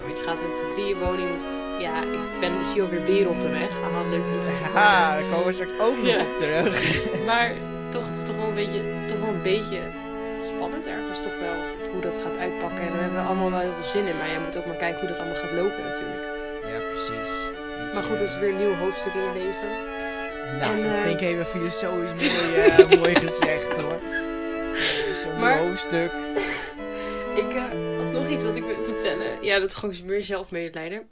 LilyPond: <<
  \new Staff \with { instrumentName = "violin" } { \time 4/4 \tempo 4 = 65 b'4 cis''8 dis''8 e''4 dis''4 | cis''2 dis''2 | e''2.~ e''8. fis''16~ | fis''8. e''2 g''4 fis''16~ |
fis''2 e''4 fis''4 | gis''4 a''8 gis''8 fis''4 e''4 | fis''4 d''4 e''4 fis''4~ | fis''4 e''4 d''4 cis''4 | }
  \new Staff \with { instrumentName = "violin" } { \time 4/4 fis'2 gis'8 ais'8 b'4~ | b'4 ais'4 b'4. a'8 | gis'2~ gis'8. a'4~ a'16~ | a'4.~ a'16 cis''4 d''4~ d''16~ |
d''2 e''4 d''4~ | d''4 e''4. d''8 cis''4~ | cis''4 b'4 a'2~ | a'4 b'4 a'8 gis'8 a'4 | }
  \new Staff \with { instrumentName = "viola" } { \time 4/4 dis'4 cis'4 b8 cis'8 dis'8 b8 | gis'4 fis'2. | b2~ b8. cis'4 d'16~ | d'8. cis'2 b'4 a'16~ |
a'1 | b'4 a'2. | fis'2 e'4 d'4~ | d'4. b8 e'2 | }
  \new Staff \with { instrumentName = "cello" } { \time 4/4 b4 ais4 gis4 fis4 | f4 fis4 b4 b,4 | e2~ e8. a4 d'16~ | d'8. a4 fis4 b8 cis'8 d'16~ |
d'2 cis'4 d'8. cis'16~ | cis'8 b8 cis'4 d'4 a4 | ais4 b4 cis'4 d'4~ | d'4 gis4 e4 a4 | }
>>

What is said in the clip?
Want je gaat met z'n drieën wonen, je moet... Ja, ik ben, zie alweer beren op de weg. Haha, leuk bruggetje. Haha, de- daar komen we straks ook nog Ja. op terug. Maar toch, het is toch wel een beetje, toch wel een beetje spannend ergens toch wel. Hoe dat gaat uitpakken. En we hebben er allemaal wel heel veel zin in. Maar jij moet ook maar kijken hoe dat allemaal gaat lopen natuurlijk. ja, precies. Moet Maar je, goed, dat is eh, weer een nieuw hoofdstuk in je leven. Nou, En, dat eh, vind ik even filosofisch mooi, eh, mooi gezegd, hoor. Oh, Zo'n nieuw hoofdstuk. Ik eh, had nog iets wat ik wil vertellen. Ja, dat is gewoon meer zelfmedelijden.